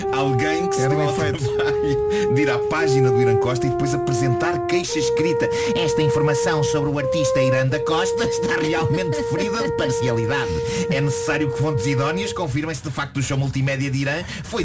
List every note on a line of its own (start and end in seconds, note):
0.00 1.38 G4
1.40 2.77 G#4
2.77 3.46 G4
3.46 4.86 F4
4.88 6.97 A#4
6.98 7.68 C5
7.70 12.56 A#4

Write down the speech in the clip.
Alguém que se Era deu bem ao de ir à página do Irã Costa e depois apresentar queixa escrita. Esta informação sobre o artista Irã da Costa está realmente ferida de parcialidade. É necessário que fontes idóneas confirmem se de facto o show multimédia de Irã foi